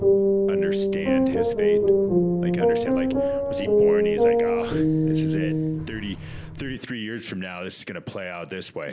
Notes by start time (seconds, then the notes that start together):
0.00 G3
1.05 C4
1.34 A#3
1.56 G#3
1.83 G3
2.09 F3
2.59 A#3
2.86 C4
3.13 C#4
3.65 G#3
4.17 A#3
4.70 D#3